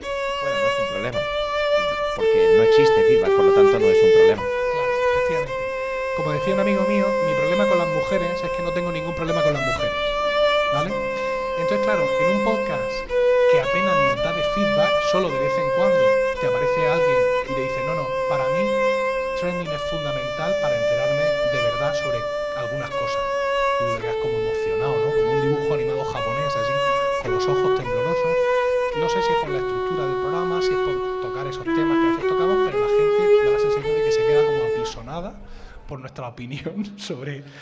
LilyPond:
\new Staff \with { instrumentName = "violin" } { \time 4/4 \tempo 4 = 55 cis''4 d''4 a'4 g'8 a'8 | b'4 c''2.~ | c''8 d''16 e''16 d''4 c''2 | b'8 cis''8 d''4 c''4 b'4 |
c''2 d''2~ | d''4 cis''4 a'2 | cis''4 fis'8 b'4 ais'8 fis'4~ | fis'4 e'8 fis'8 gis'4 a'4 | }